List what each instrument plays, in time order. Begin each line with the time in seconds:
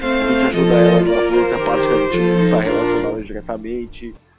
0.00 cello A3, viola C4, violin C5 F5
0.50 cello F3, viola F4, violin A4 D#5
1.04 cello A#3, violin A#4 D5
1.31 violin C5
1.56 cello D#3, viola G4
2.10 cello F3, viola F4, violin A4
2.35 viola D#4
2.63 cello A#2, viola D4, violin F4 A#4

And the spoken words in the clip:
A gente ajuda ela na outra parte que a gente não está relacionado diretamente.